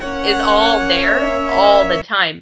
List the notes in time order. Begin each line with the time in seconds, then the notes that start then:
0.00 A#3 C#4 C#5 F#5
1.02 E5